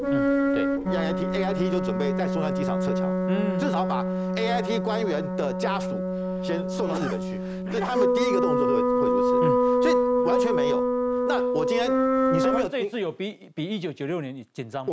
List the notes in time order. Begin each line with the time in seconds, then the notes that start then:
0.00 C#4
0.84 F#3
7.91 B3
11.83 C4